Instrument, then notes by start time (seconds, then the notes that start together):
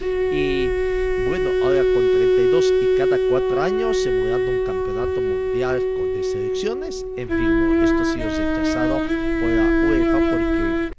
viola
0.00 F#4
7.28 E4
8.18 D#4
9.08 E4